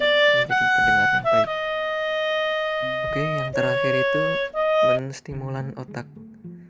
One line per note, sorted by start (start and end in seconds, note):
0.00 0.46 D5
0.49 1.22 F#5
1.23 1.45 E5
1.45 3.53 D#5
3.53 4.50 C#5
4.53 4.99 D#5